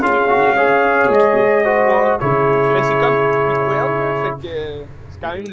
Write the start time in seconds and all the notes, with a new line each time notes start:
0.00 C#4 F4 G#4 F5
0.28 F#4
0.55 G#4 C#5
1.09 G#3 D#5
1.64 F#4 C5
2.19 C#3 E4 G#4 C#5